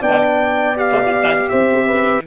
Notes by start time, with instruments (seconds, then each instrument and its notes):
0.00 tuba B3, trombone D4, horn D5, trumpet G5
0.76 trombone G4, trumpet F5
1.48 tuba C4, horn C5, trumpet E5
1.87 horn B4